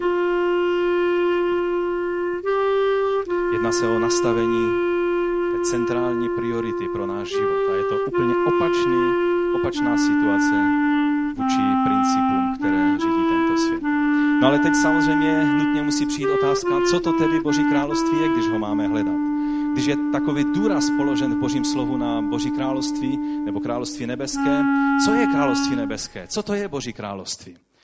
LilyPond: \new Staff \with { instrumentName = "clarinet" } { \time 4/4 \tempo 4 = 74 f'2. g'4 | f'1~ | f'4 g'4 f'2 | d'2 c'4. d'8 |
e'4 d'2. | g'8 f'8 e'8 d'8 e'4 d'4~ | d'1~ | d'2 cis'2 | }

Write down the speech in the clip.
Jedná se o nastavení té centrální priority pro náš život. A je to úplně opačný, opačná situace, vůči principům, které řídí tento svět. No ale teď samozřejmě nutně musí přijít otázka, co to tedy Boží království je, když ho máme hledat. Když je takový důraz položen v Božím slovu na Boží království nebo království nebeské, co je království nebeské? Co to je Boží království?